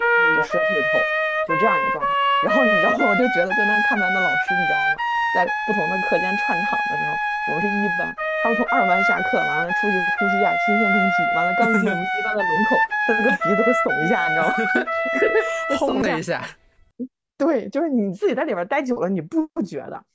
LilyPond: \new Staff \with { instrumentName = "trumpet" } { \time 4/4 \tempo 4 = 121 ais'4 dis''2 c''4 | cis''4 dis''4 f''8 fis''8 gis''4 | fis''4 g''4 ais''4 gis''4~ | gis''1~ |
gis''8 dis''4 f''4 fis''4 gis''8~ | gis''8 f''2.~ f''8 | fis''4 a''4 gis''4 e''4 | fis''2 e''2 | }